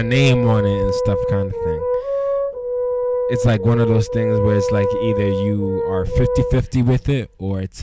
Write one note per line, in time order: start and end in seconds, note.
0.00 1.52 B4
1.52 1.77 A#4
1.77 2.01 B4
2.01 2.51 C#5
2.53 3.54 B4
3.56 4.05 A#4
4.05 5.58 B4
5.58 6.08 A#4
6.08 6.59 B4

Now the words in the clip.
name on it and stuff, kind of thing. It's like one of those things where it's like either you are 50-50 with it or it's